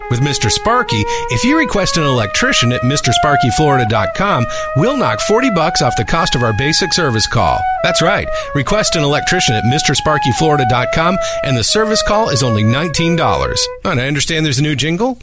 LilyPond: \new Staff \with { instrumentName = "flute" } { \time 4/4 \tempo 4 = 139 gis'2 ais'4 b'4 | cis''4 dis''2 f''4 | fis''4 e''8 dis''2~ dis''8 | e''4 fis''4 gis''2~ |
gis''4 fis''4 e''4 dis''8 cis''8 | dis''8 e''8 fis''2 gis''4 | fis''4 e''2 dis''4 | cis''2 b'2 | }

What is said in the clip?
With Mr. Sparky, if you request an electrician at MrSparkyFlorida.com, we'll knock 40 bucks off the cost of our basic service call. That's right. Request an electrician at MrSparkyFlorida.com and the service call is only $19. And I understand there's a new jingle?